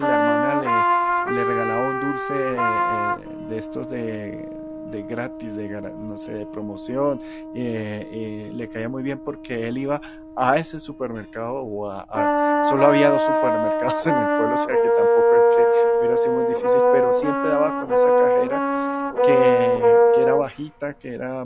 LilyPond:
\new Staff \with { instrumentName = "trombone" } { \time 4/4 \tempo 4 = 94 d'4 f'4 g'2 | f'4 dis'2.~ | dis'1~ | dis'1~ |
dis'2. d'4 | dis'2 d'4 ais4~ | ais2 b4 cis'4 | b4 cis'4 b4 ais4 | }